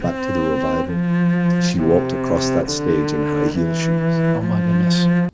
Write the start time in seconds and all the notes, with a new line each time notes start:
0.01 C4
0.88 F3
1.76 C3
2.66 D3
3.55 E3
4.41 F3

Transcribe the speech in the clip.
back to the revival, she walked across that stage in high heel shoes. Oh my goodness.